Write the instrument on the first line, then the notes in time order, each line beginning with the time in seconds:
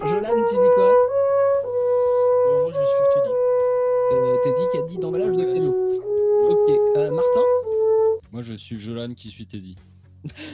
horn
0.00 G#4
0.28 A#4
0.53 B4
1.08 C#5
1.64 B4
2.71 C#5
3.26 B4
4.94 F#4
6.02 G#4
7.08 B4
7.63 A4